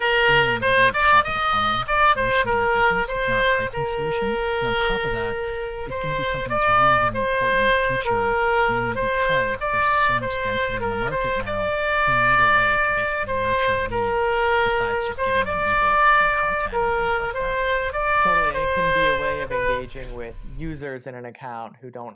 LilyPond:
\new Staff \with { instrumentName = "oboe" } { \time 4/4 \tempo 4 = 97 ais'4 c''8 d''8 dis''4 d''8 c''8 | ais'4 c''4 ais'2~ | ais'4. c''4 d''4 c''8~ | c''4 ais'4. c''4 d''8~ |
d''8 c''4 ais'8 c''8 d''4.~ | d''4. c''4 ais'4.~ | ais'8 c''8 d''2 ais'4 | c''4 d''4 c''4. b'8 | }